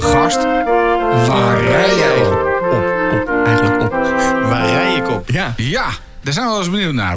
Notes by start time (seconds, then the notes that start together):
0.00 A#3 D4 D5 F5
0.30 C4 D#4 C5
0.65 A#3 F4 D5
0.98 A3 C5
1.28 G3 G4 A#4 D#5
1.63 F3 D5
1.94 D#3 C5
2.29 A4
2.44 G4
2.59 F3 F4 A4
2.93 D#4
3.25 A#2 D4 F4 A#4
3.89 E3 C4 G4 C5
4.58 F3 F4 A4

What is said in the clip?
gast. Waar rij jij op? Op, op, eigenlijk op. Waar rij ik op? Ja. Ja, daar zijn we wel eens benieuwd naar.